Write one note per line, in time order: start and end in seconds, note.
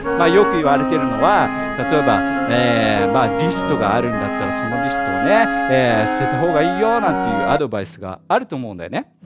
0.00 0.61 A#3
0.00 0.58 C#4
0.00 0.62 F#4
0.00 0.60 C#5
0.60 1.19 C4
0.60 1.78 C4
0.60 1.18 D#4
0.60 1.77 D#5
1.18 1.77 G#3
1.18 2.93 G#4
1.78 4.11 C#4
1.78 2.34 C#4
1.78 3.52 F5
2.34 2.92 C4
2.95 3.53 A#3
2.95 4.10 A#4
3.52 4.11 F#3
3.52 4.69 D#5
4.10 4.69 G#3
4.10 4.69 C4
4.10 7.02 G#4
4.69 5.85 C#3
4.69 5.85 C#4
4.69 5.85 F5
5.85 6.42 C4
5.85 6.42 D#4
5.85 6.43 F#5
6.42 7.58 C#4
6.42 7.00 C#4
6.42 6.72 F5
6.72 6.87 F#5
6.87 7.01 G#5
7.01 7.59 F#3
7.01 7.59 A#4
7.01 7.29 F#5
7.29 7.59 F5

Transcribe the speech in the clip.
まあ、よく言われているのは例えば、えー、まあ、リストがあるんだったらそのリストをね、えー、捨てた方がいいよなんていうアドバイスがあると思うんだよね。